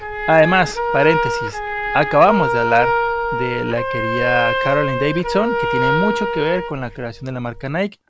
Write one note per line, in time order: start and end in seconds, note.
0.00 0.75 G#4
0.75 1.50 A#4
1.52 2.26 G#4
2.26 3.75 A#4
3.75 5.23 C5
5.23 6.73 A#4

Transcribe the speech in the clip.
Además, paréntesis, acabamos de hablar de la querida Caroline Davidson, que tiene mucho que ver con la creación de la marca Nike.